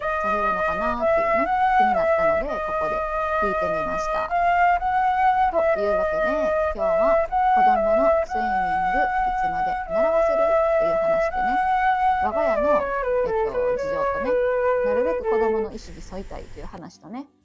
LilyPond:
\new Staff \with { instrumentName = "flute" } { \time 4/4 \tempo 4 = 122 dis''2 e''4 fis''4 | e''4 dis''2.~ | dis''8. f''4 fis''4. e''8 dis''16~ | dis''4.~ dis''16 e''4 fis''4 e''16~ |
e''8. fis''2.~ fis''16 | e''2. fis''4~ | fis''4 e''8 d''8 cis''8 b'8 a'8 b'8 | cis''4 b'2 a'4 | }